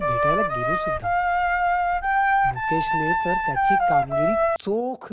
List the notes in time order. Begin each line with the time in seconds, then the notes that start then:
0.00 D5
0.49 D#5
1.02 F5
2.01 G5
2.54 A5
3.55 G5
3.79 F5
4.09 E5